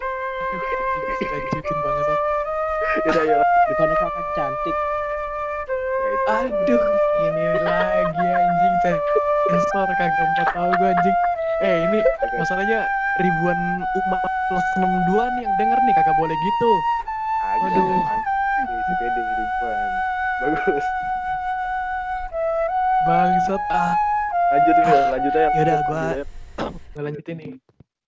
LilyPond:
\new Staff \with { instrumentName = "flute" } { \time 4/4 \tempo 4 = 74 c''2 d''4 dis''4 | f''8 dis''8 d''2 c''4 | d''4 dis''4 f''4 d''4 | g''4 f''4 e''4 g''4~ |
g''4 fis''2 g''4 | ais''4 a''4. g''8 fis''4~ | fis''2.~ fis''8 e''8 | fis''4 gis''4 f''4 fis''4 | }